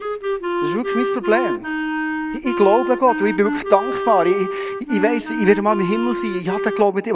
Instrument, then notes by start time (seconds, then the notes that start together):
clarinet
0.00 G#4
0.21 G4
0.40 F4
0.81 G4
1.20 F4
1.60 D#4
2.42 F4
3.03 D#4
3.40 D4
3.62 G4
4.84 D4
5.21 D#4
5.66 F4
6.44 G4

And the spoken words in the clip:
das ist wirklich mein Problem. Ich, glaube Gott und ich bin wirklich dankbar. Ich, ich, ich weiss, ich werde mal im Himmel sein. Ich habe den Glauben mit ihm.